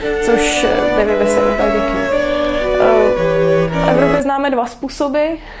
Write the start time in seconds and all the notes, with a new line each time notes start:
0.00 D4 A4 F#5
0.52 B3 D5
1.06 G#3 B4 E5
1.57 A#3 C#4 C#5
2.11 B3 D4 D5
2.60 F#4 B4
3.16 E3 G4 C#5
3.67 C#4 A#4 D5
3.93 G#4 E5